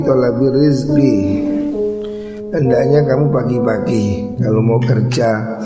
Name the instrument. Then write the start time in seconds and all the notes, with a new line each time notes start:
tuba
0.00 C#4
0.88 D4
1.72 G#3
2.64 A#3
3.51 B3
4.37 B2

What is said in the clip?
tolabi rizki. Hendaknya kamu pagi-pagi kalau mau kerja,